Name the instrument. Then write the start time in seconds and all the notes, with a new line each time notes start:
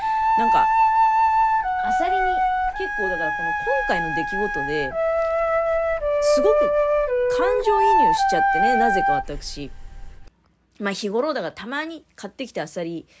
flute
0.00 A5
1.62 F#5
2.72 G#5
4.90 E5
6.00 D5
7.07 B4
7.64 A5
8.17 G5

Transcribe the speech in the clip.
なんか、アサリに結構だからこの今回の出来事で、すごく感情移入しちゃってね、なぜか私。まあ日頃だからたまに買ってきてあさり